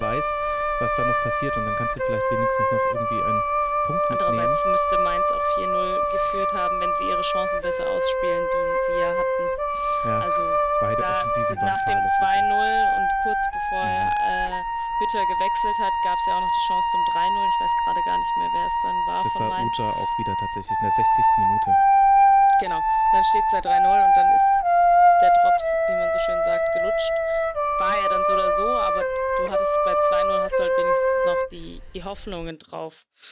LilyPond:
\new Staff \with { instrumentName = "flute" } { \time 4/4 \tempo 4 = 61 d''2 c''4 d''4~ | d''2.~ d''8. c''16~ | c''4.~ c''16 d''2 g''16~ | g''4.~ g''16 gis''4 ais''4~ ais''16~ |
ais''1~ | ais''4 a''4 g''4 a''4 | g''4 f''4 e''2 | d''4. c''8 d''4 c''4 | }